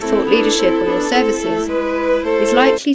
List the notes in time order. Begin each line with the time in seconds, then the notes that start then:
0.00 A3 C4 E4 A4
0.25 B3 D4
0.57 C4 E4
0.83 B3 D4
1.11 C4 E4 A4
1.43 A3
1.67 G#3 B4
2.22 A3 A4 C5